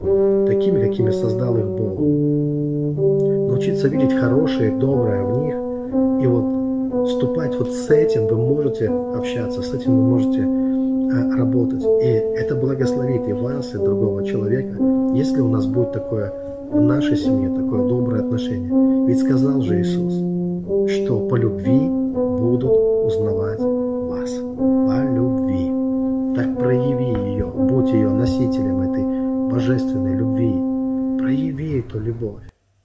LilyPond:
\new Staff \with { instrumentName = "tuba" } { \time 4/4 \tempo 4 = 61 g4 fis4 d4 g4 | c'4 b4 c'4 b4 | a4 b4 c'2 | a4 b4 g4 c'4 |
cis'4 d'8 c'8 b4 c'4 | f4 g4 c'8 b8 a4 | b4 c'2 b4 | c'1 | }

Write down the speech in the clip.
Такими, какими создал их Бог. Научиться видеть хорошее, доброе в них. И вот вступать вот с этим вы можете общаться, с этим вы можете а, работать. И это благословит и вас, и другого человека, если у нас будет такое в нашей семье, такое доброе отношение. Ведь сказал же Иисус, что по любви будут узнавать вас по любви. Так прояви ее, будь ее носителем этой божественной любви. Прояви эту любовь.